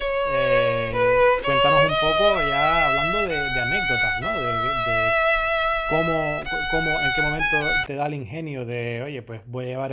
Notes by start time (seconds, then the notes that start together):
0.00 C#5
0.92 B4
1.43 C#5
1.88 D#5
2.35 E5
3.29 F#5
4.21 E5
6.45 F#5
7.38 G#5
7.61 F#5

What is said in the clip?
Eh, cuéntanos un poco ya hablando de, anécdotas, ¿no? De, cómo, cómo, en qué momento te da el ingenio de, oye, pues voy a llevar